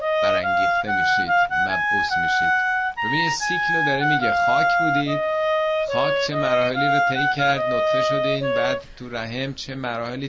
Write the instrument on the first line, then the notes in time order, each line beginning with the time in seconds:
clarinet
0.00 D#5
0.42 F5
0.86 F#5
1.26 F5
1.49 F#5
1.68 G#5
2.09 F#5
2.96 A#5
3.39 G#5
3.99 F#5
4.20 F5
5.05 D#5
5.87 C#5
6.30 D#5
6.73 F5
7.14 F#5
7.37 F5
7.55 D#5
8.40 C#5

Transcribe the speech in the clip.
برانگیخته میشید مبعوث میشید. ببینید سیکلو داره میگه خاک بودید. خاک چه مراحلی رو طی کرد؟ نطفه شدین. بعد تو رحم چه مراحلی